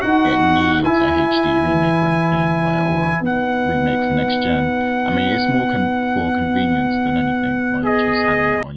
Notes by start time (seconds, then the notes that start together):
0.00 D#4 F#4 F#5
0.06 B4
0.84 E4 G#5
1.63 E3
3.20 B3 D#4 F#5
7.82 G#4 D#5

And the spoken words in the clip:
it needs a HD remake or anything like or a remake for next gen. I mean, it's more con- for convenience than anything. Like just having it on